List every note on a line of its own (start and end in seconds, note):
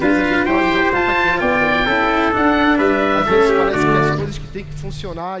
0.00 0.46 D4
0.00 0.46 F4
0.00 0.45 B4
0.00 0.45 F5
0.45 0.92 E4
0.45 0.93 G4
0.45 1.38 C5
0.45 0.91 G5
0.93 1.86 F4
0.93 1.39 F4
0.93 1.39 A5
1.39 1.85 B3
1.39 1.85 D5
1.39 2.32 G5
1.85 2.32 C#4
1.85 2.32 E4
1.85 2.77 A4
2.32 3.25 D4
2.32 2.78 D4
2.32 2.78 F#5
2.77 3.25 G3
2.77 3.24 B4
2.77 3.71 E5
3.26 3.73 A3
3.26 3.72 C#4
3.26 3.48 A4
3.48 3.71 G4
3.71 4.19 D3
3.71 4.18 A3
3.71 4.18 F#4
3.71 4.19 D5